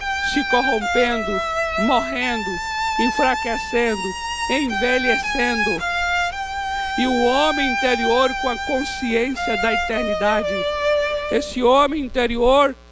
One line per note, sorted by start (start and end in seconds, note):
0.00 0.81 G5
0.81 1.08 F5
1.10 2.20 E5
2.20 3.85 A5
3.85 4.68 A#5
4.69 5.23 G5
5.23 5.78 G#5
5.79 6.31 F5
6.31 9.34 G5
9.36 9.91 F5
9.92 10.43 D#5
10.43 11.53 D5